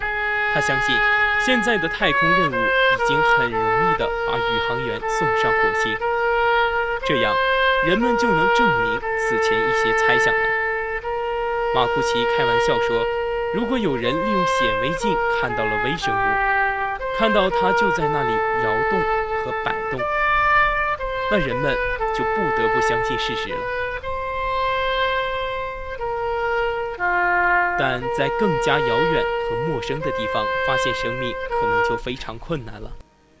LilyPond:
\new Staff \with { instrumentName = "oboe" } { \time 4/4 \tempo 4 = 60 gis'2 cis''8 c''8 ais'8 a'8 | ais'4 a'4 ais'4 c''4 | ais'4 a'2 ais'4~ | ais'2 c''4 ais'8 gis'8 |
g'4 c''8 ais'8 a'2 | d''4 c''8 b'8 a'4. b'8 | c''2 ais'4 f'4 | ais'2 c''4. ais'8 | }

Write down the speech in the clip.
他相信，现在的太空任务已经很容易地把宇航员送上火星，这样人们就能证明此前一些猜想了。马库奇开玩笑说：“如果有人利用显微镜看到了微生物，看到它就在那里摇动和摆动，那人们就不得不相信事实了。”但在更加遥远和陌生的地方发现生命，可能就非常困难了。